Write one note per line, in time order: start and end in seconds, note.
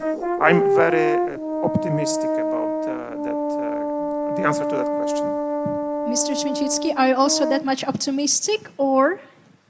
0.00 0.19 D#4
0.20 0.42 F4
0.45 0.87 G4
0.87 1.30 F4
1.32 3.07 D#4
3.07 7.21 D4
7.21 7.64 D#4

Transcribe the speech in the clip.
I'm very uh, optimistic about uh, that, uh, the answer to that question. Mr. Święcicki, are you also that much optimistic or?